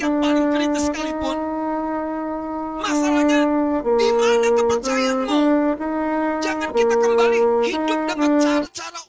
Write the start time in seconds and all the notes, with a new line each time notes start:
0.00 D4
0.95 D#4
2.86 D4
3.83 A#3
4.82 C4
5.28 D4
5.78 D#4
6.72 A#3
7.71 D#4
8.16 D4